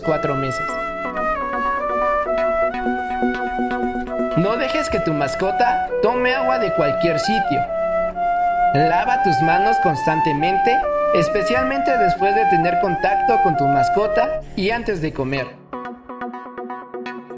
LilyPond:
\new Staff \with { instrumentName = "flute" } { \time 4/4 \tempo 4 = 133 e''2~ e''8 dis''8 cis''4 | d''4 e''4 fis''2~ | fis''4 e''2. | fis''4 b'4 e''2 |
g''8 f''8 e''4 f''2 | g''2 a''4 g''4 | d''4 dis''4 f''4 g''4 | f''8 g''16 gis''16 g''4 f''4 dis''4 | }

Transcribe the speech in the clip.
cuatro meses. No dejes que tu mascota tome agua de cualquier sitio. Lava tus manos constantemente, especialmente después de tener contacto con tu mascota y antes de comer.